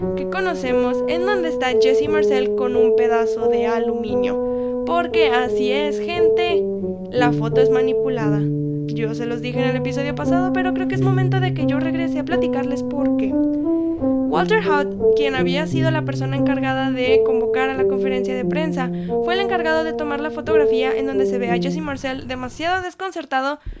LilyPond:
\new Staff \with { instrumentName = "tuba" } { \time 4/4 \tempo 4 = 88 fis4 b4. a8 gis4 | a4 ais4 b4. a8 | gis4 a8 g8 fis8 d8 a4 | d2 b4 c'4 |
c4 c'4 b4 c'8 d'8 | e'8 c'8 f8 g8 a8 f8 c4 | c'4 a4 g4 f4 | ais2 a4 g8 f8 | }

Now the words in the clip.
que conocemos en donde está Jesse Marcel con un pedazo de aluminio. Porque así es, gente. La foto es manipulada. Yo se los dije en el episodio pasado, pero creo que es momento de que yo regrese a platicarles por qué. Walter Hutt, quien había sido la persona encargada de convocar a la conferencia de prensa, fue el encargado de tomar la fotografía en donde se ve a Jesse Marcel demasiado desconcertado